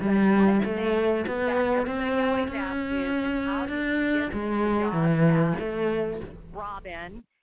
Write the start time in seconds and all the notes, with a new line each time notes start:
0.00 G3
0.64 A3
1.27 B3
1.86 C4
2.47 C#4
3.68 D4
4.32 G#3
4.92 E3
5.59 A3